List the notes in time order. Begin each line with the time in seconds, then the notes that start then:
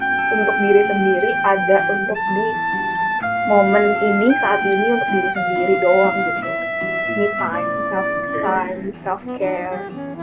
0.00 G5
2.14 A5
3.21 F5
4.29 G5
5.35 F5
6.42 E5
7.53 D5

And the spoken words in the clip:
untuk diri sendiri ada untuk di momen ini saat ini untuk diri sendiri doang gitu. Me time self time self care